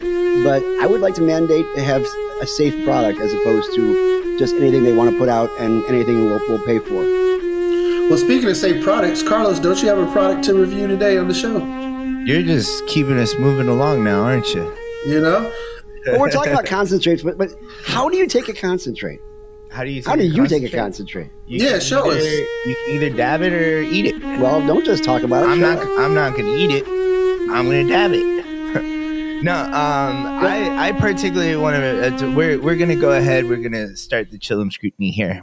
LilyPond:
\new Staff \with { instrumentName = "viola" } { \time 4/4 \tempo 4 = 57 f'8 fis'8 gis'4. dis'8 gis'8 fis'8 | f'4 gis'4. fis'8 f'4 | dis'4 cis'4 c'2 | gis'2 ais'4 gis'4~ |
gis'1~ | gis'4 ais'4 dis'4 cis'8 dis'8 | f'8 g'8 gis'8 fis'8 f'4 dis'4 | cis'2 c'4 f'4 | }